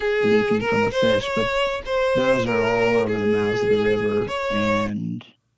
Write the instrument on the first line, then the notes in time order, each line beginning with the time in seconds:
violin
0.00 G#4
0.60 A#4
0.91 C5
1.21 C#5
1.85 C5
2.45 A#4
3.08 G#4
4.27 C#5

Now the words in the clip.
leaping from a fish. But those are all over the mouths of the river, and